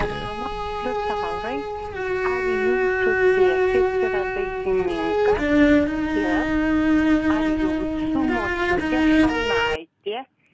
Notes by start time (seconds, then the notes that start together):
0.00 G#4
1.93 F#4
4.88 G#4
5.38 D4
5.87 D#4
8.28 F4
8.80 D#4
9.28 A#4